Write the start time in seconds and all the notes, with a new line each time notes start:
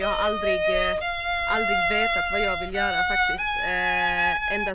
0.00 D#5
1.01 F5
2.74 F#5
3.38 G#5